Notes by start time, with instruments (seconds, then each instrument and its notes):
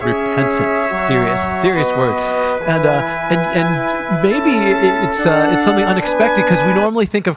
0.00 bassoon C#4, trombone G#4, trumpet C#5, violin E5
0.88 bassoon F#3, trombone F#4
1.74 bassoon B3, trumpet B4, violin D#5
2.59 bassoon E3, trombone E4, violin G#5
3.44 bassoon E4
4.30 bassoon C#4, trumpet A4, violin A5
5.16 trombone D4, bassoon D4, violin F#5
6.02 bassoon B3, trumpet B4, violin G#5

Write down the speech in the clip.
Repentance, serious, serious word, and uh, and and maybe it's uh, it's something unexpected because we normally think of